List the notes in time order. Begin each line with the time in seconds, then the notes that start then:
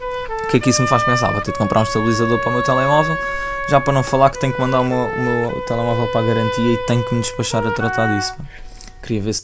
0.00 B4
0.28 A4
0.60 D5
1.46 C#5
4.33 B4
4.90 A4
5.48 B4
7.50 A#4
7.79 F#4